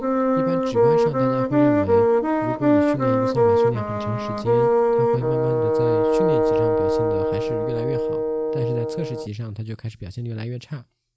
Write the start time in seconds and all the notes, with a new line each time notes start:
0.00 C4
0.73 A#3
1.12 C4
1.50 D4
1.86 A#3
2.21 D#4
2.60 D4
2.98 C4
3.34 A#3
3.74 G#3
4.44 A#3
5.20 D#3